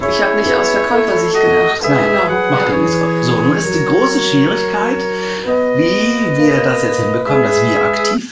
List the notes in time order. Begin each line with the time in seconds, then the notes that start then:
0.00 C#4 E4 G#4 C#5
0.46 B3
0.90 A3 A4
1.33 F#4 D#5
1.81 G#3 G#4 B4 E5
2.28 F#3 F#5
2.72 E3 C#5
3.62 F#3 F#4 A#4
5.44 B3 B4 D#5
6.37 A#3
7.24 G#3 G#4 E5